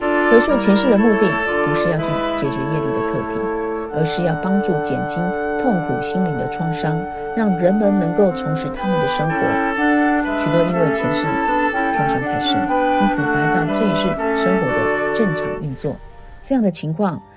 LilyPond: <<
  \new Staff \with { instrumentName = "flute" } { \time 4/4 \tempo 4 = 123 d''2 cis''4 d''4 | e''4 cis''2. | fis''1~ | fis''1~ |
fis''2 g''2 | fis''4 e''2 a''4 | g''4 fis''4 g''4 fis''4 | e''2 d''2 | }
  \new Staff \with { instrumentName = "oboe" } { \time 4/4 a'4 ais'4 a'2 | b'4 a'2.~ | a'1~ | a'1~ |
a'2 b'4 a'4~ | a'4 b'4 a'2~ | a'2 b'4 fis'4 | b'4 a'2. | }
  \new Staff \with { instrumentName = "clarinet" } { \time 4/4 f'4 e'2 f'4 | e'1 | d'1~ | d'1~ |
d'2. e'4 | d'2 cis'8 d'8 e'8 d'8 | e'8 cis'8 d'2.~ | d'4 cis'4 fis'2 | }
  \new Staff \with { instrumentName = "bassoon" } { \time 4/4 d'4 g4 a4 d4 | gis4 a2. | d1~ | d1 |
d'4 c'4 b4 cis'4 | d'4 gis4 a8 b8 cis'8 b8 | cis'8 a8 d'8 cis'8 b4 a4 | g4 a4 d2 | }
>>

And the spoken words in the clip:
回溯前世的目的不是要去解决业力的课题，而是要帮助减轻痛苦心灵的创伤，让人们能够重拾他们的生活。许多因为前世创伤太深，因此妨碍到这一世生活的正常运作。这样的情况